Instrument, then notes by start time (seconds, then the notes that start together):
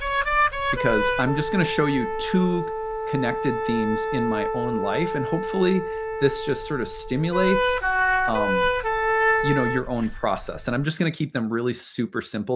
oboe
0.00 C#5
0.25 D5
0.51 C#5
0.76 B4
1.26 A4
7.31 B4
7.81 F#4
8.33 B4
8.83 A4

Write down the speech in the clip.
because I'm just going to show you two connected themes in my own life. And hopefully, this just sort of stimulates um, you know your own process and i'm just going to keep them really super simple